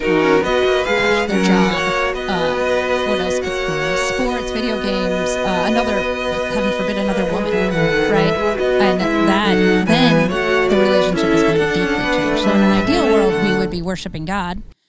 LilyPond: <<
  \new Staff \with { instrumentName = "violin" } { \time 4/4 \tempo 4 = 140 ais'4 dis''4 f''4 fis''4~ | fis''4 dis''2. | fis''2 dis''2~ | dis''1~ |
dis''4. e''8 fis''4 e''4 | dis''4 e''4 fis''4 gis''4 | fis''4 d''4 e''4 fis''4~ | fis''4 e''2 fis''4 | }
  \new Staff \with { instrumentName = "violin" } { \time 4/4 fis'4 b'2 ais'4 | cis''4 b'2. | cis''2 b'2~ | b'1~ |
b'1~ | b'2 a'4 b'4 | cis''4 b'4 a'2 | b'2 a'2 | }
  \new Staff \with { instrumentName = "viola" } { \time 4/4 dis'4 fis'4 gis'4 cis'4 | fis'1~ | fis'1~ | fis'1~ |
fis'4 gis'4 a'4. gis'8 | fis'4 e'4 dis'4 b4 | fis'2 e'4 d'4~ | d'2 cis'4 a4 | }
  \new Staff \with { instrumentName = "cello" } { \time 4/4 dis'8 cis'8 b8 ais8 gis4 fis4 | ais4 b2. | ais2 b2~ | b1~ |
b8 ais8 gis8 fis8 e8 dis8 e8 gis8 | b4 gis4 fis4 e4 | a4 b4 cis'4 d'8 cis'8 | b8 a8 g4 a4 d4 | }
>>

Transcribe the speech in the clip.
Um, gosh, their job. Uh, what else could sports, sports, video games, uh, another, heaven forbid, another woman, mm-hmm. right? And that then the relationship is going to deeply change. So in an mm-hmm. ideal world, we would be worshiping God